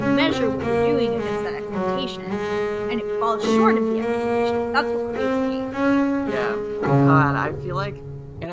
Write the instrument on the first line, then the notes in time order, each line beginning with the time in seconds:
double bass
0.00 C#4
0.31 C4
0.62 A#3
1.18 G#3
1.74 F#3
2.29 G#3
3.45 A3
4.01 A#3
5.15 C4
5.72 C#4
6.27 G#3
6.86 C#3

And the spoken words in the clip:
you measure what you're doing against that expectation and it falls short of the expectation. That's what creates pain. Yeah. God, I feel like and